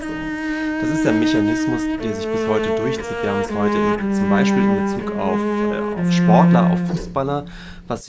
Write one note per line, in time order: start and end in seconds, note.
0.00 1.99 D#4
1.99 2.99 A3
3.00 3.49 A#3
3.49 3.99 G#3
3.99 4.99 G3
5.00 5.96 G#3
5.96 6.96 F3